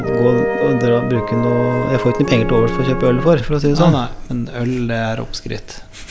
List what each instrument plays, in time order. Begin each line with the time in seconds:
0.00 tuba G3, trombone A#3, horn A#4, trumpet D#5
1.11 tuba G#3, trombone D#4, horn G#4, trumpet C5
2.22 tuba F3, trombone C#4, trumpet C#5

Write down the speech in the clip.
gå og dra, bruke noe Jeg får ikke noe penger til overs for å kjøpe øl for, for å si det sånn. nei, men øl, det er oppskrytt.